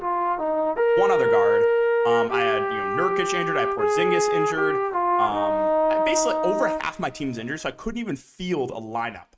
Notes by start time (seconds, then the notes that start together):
0.00 F4
0.38 D#4
0.76 A#4
2.29 G4
3.78 G#4
4.56 G4
4.93 F4
5.31 D#4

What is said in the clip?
one other guard. Um, I had you know Nurkic injured. I had Porzingis injured. Um, I basically over half my team's injured, so I couldn't even field a lineup.